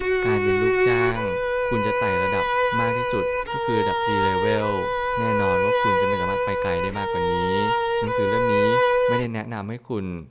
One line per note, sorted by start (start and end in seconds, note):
0.00 1.14 F#4
1.14 3.45 B4
3.46 4.59 A#4
4.59 6.90 B4
6.93 8.07 A#4
8.07 9.22 B4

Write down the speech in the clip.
การเป็นลูกจ้างคุณจะไต่ระดับ มากที่สุด ก็คือระดับ C level แน่นอนว่าคุณจะไม่สามารถไปไกลได้มากกว่านี้หนังสือเล่มนี้ไม่ได้แนะนำให้คุณ